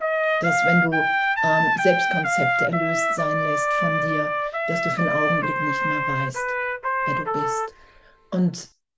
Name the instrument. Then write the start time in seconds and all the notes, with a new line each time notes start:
trumpet
0.00 D#5
0.43 F5
0.91 G5
1.36 A5
1.78 G5
2.24 F5
2.72 E5
3.17 D5
4.52 E5
4.96 D5
5.42 C5
6.34 B4
6.83 C5
7.26 A4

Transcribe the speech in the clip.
dass wenn du ähm, Selbstkonzepte erlöst sein lässt von dir, dass du für einen Augenblick nicht mehr weißt, wer du bist. Und